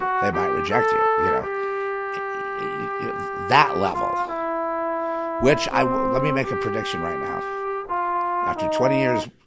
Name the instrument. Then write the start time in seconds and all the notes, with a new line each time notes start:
trombone
0.00 F#4
0.33 G4
0.70 A4
1.42 G4
3.94 F4
4.28 E4
5.70 C4
6.43 G4
7.89 F4
8.56 D#4